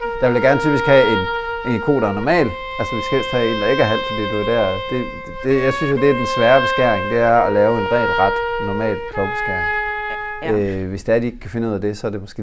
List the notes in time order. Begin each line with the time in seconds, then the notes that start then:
0.00 A#4
2.27 C5
5.49 C#5
5.95 C5
7.34 A#4
9.13 G#4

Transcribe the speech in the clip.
Der vil jeg gerne typisk have en, en ko, der er normal. Altså vi skal helst have en, der ikke er halv, fordi du er der... Det, det, jeg synes jo, det er den svære beskæring, det er at lave en regelret, normal klovbeskæring. Ja. Øh, hvis det er, de ikke kan finde ud af det, så er det måske